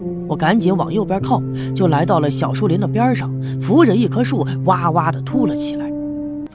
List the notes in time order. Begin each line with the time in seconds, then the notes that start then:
0.00 F3
0.56 E3
1.20 C3
5.29 D4